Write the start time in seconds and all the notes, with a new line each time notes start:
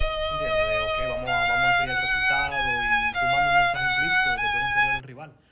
0.00 D#5
1.26 F5
1.86 F#5
2.51 G#5
3.13 F5
3.74 F#5
4.37 G#5